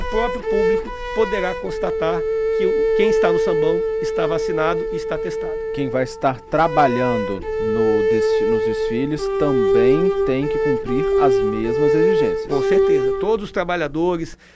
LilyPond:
\new Staff \with { instrumentName = "viola" } { \time 4/4 \tempo 4 = 144 b'4 a'4 b'2 | a'1~ | a'1~ | a'2.~ a'8. b'16~ |
b'4.~ b'16 a'2~ a'16~ | a'2 g'2~ | g'4 a'4 g'2 | a'2 g'2 | }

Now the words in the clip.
o próprio público poderá constatar que quem está no sambão está vacinado e está testado. Quem vai estar trabalhando no desf nos desfiles também tem que cumprir as mesmas exigências. Com certeza. Todos os trabalhadores,